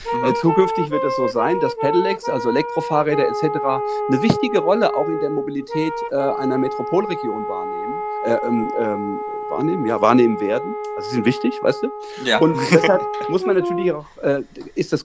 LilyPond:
\new Staff \with { instrumentName = "saxophone" } { \time 4/4 \tempo 4 = 137 ais'4 a'4 c''4 ais'4 | a'4 ais'2 gis'4~ | gis'1~ | gis'4 ais'4 gis'2~ |
gis'1~ | gis'1~ | gis'1 | ais'4 gis'4. fis'8 f'4 | }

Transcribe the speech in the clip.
Mhm. Äh, zukünftig wird es so sein, dass Pedelecs, also Elektrofahrräder etc., eine wichtige Rolle auch in der Mobilität äh, einer Metropolregion wahrnehmen, äh, ähm, ähm, wahrnehmen, ja, wahrnehmen werden. Also sie sind wichtig, weißt du? Ja. Und deshalb muss man natürlich auch, äh, ist das